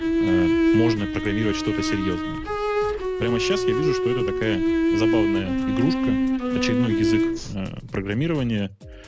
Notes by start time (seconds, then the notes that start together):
0.00 E4
0.97 D#4
2.45 G#4
3.00 F#4
4.45 E4
5.43 C4
6.39 B3
6.88 E4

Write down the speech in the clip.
э, можно программировать что-то серьезное. Прямо сейчас я вижу, что это такая забавная игрушка, очередной язык э, программирования,